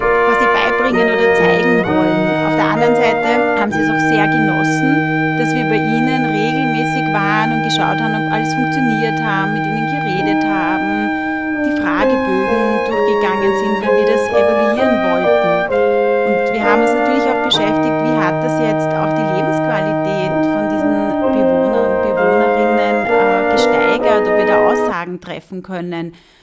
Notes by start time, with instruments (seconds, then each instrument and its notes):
0.00 tuba A#3, trombone F4, horn A#4, trumpet D5
0.90 tuba F#3, trombone A#3, trumpet D#5
1.37 tuba F3
1.83 tuba D#3, trombone D#4, trumpet F#5
2.76 tuba A#3, trumpet F5
3.21 trombone D4
3.67 tuba D#3, trombone D#4, trumpet G5
10.19 tuba D#4
11.53 tuba D4
11.98 tuba C4, horn C5, trumpet G#5
12.47 tuba A#3
12.89 tuba G#3, horn C#5, trumpet A#5
13.38 tuba G3
13.82 tuba G#3, horn C5, trumpet G#5
14.31 tuba A#3, horn D5
14.76 tuba C4, horn D#5, trumpet G5
15.23 tuba A#3, horn D5
15.68 tuba G#3, horn C5, trumpet F5
16.60 tuba A#3, trombone D4, horn A#4
17.51 tuba D#3, trombone D#4, trumpet G5
20.31 tuba D#4
20.78 tuba D4
21.20 tuba C4, horn C5
21.71 tuba A#3
22.16 tuba G#3, trumpet F5
23.06 tuba A#3, trombone D4, horn A#4
23.56 tuba B3
24.00 trombone D#4, horn G#4, trumpet D#5